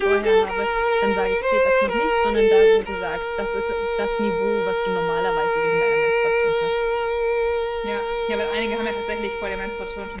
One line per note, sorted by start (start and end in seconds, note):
0.00 0.23 G4
0.23 0.47 A4
0.48 1.42 A#4
1.42 1.88 C5
1.88 2.35 A#4
2.35 2.82 A4
2.85 10.17 A#4